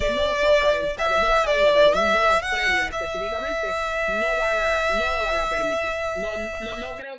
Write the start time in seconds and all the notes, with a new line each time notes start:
0.00 D5
0.98 E5
1.46 D5
1.94 E5
2.42 F#5
2.92 E5